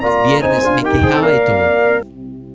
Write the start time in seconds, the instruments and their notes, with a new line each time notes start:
0.00 tuba A#3, trombone F4, horn D5, trumpet A#5
0.40 tuba C4, trombone D#4, horn C5, trumpet G#5
0.62 tuba D4, trombone F4
0.80 tuba D#4, trombone G4, horn A#4, trumpet G5
1.02 trombone G#4, horn C5
1.13 trombone A4
1.21 tuba A#3, trombone A#4, horn D5, trumpet F5